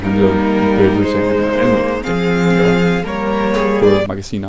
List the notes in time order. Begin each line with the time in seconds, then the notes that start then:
0.00 G3 A#3 D#4 A#4
1.01 G#3 C5
1.54 A#3
2.02 F3 C4 G#4 F5
3.03 G3 A#3 A#4 C#5
3.54 G#4
3.82 D5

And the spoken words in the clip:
han lavede Burberry, sagde han, og alle mulige ting. Han laver både magasiner